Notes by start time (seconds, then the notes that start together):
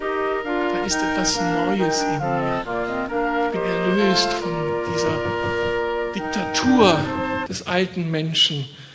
0.00 D#4 G4 A#4 D#5
0.43 D4 F4 F5
0.88 D#4 G5
1.32 A#3 D4 F5
1.76 D#3 D#4 G5
1.96 D4
2.19 F3 C4 A4 F5
2.40 D#5
2.64 A#2 A#3 F4 D5
2.86 C4 D#5
3.07 A#3 D4 A#4 F5
3.51 G4 C5 D#5
3.97 A3 F4 F5
4.39 A#3 A#4 D5
6.17 D#4 G5
6.64 D4
7.03 C4 C5 A5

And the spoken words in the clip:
Da ist etwas Neues in mir. Ich bin erlöst von dieser Diktatur des alten Menschen